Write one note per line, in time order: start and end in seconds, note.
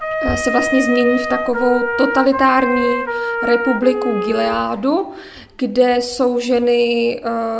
0.00 1.52 D#5
1.53 2.29 A#4
2.32 3.06 C5
3.06 3.82 A#4
3.83 4.59 G#4